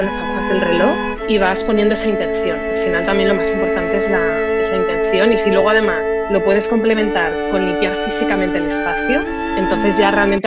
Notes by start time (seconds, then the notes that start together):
0.00 G#3 B3 B4 G#5
1.17 A3 C#4 A4 E5
6.94 D4 F#5
8.68 G5
9.24 C#4 E4 A5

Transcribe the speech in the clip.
en las agujas del reloj y vas poniendo esa intención. Al final también lo más importante es la, es la intención y si luego además lo puedes complementar con limpiar físicamente el espacio, entonces ya realmente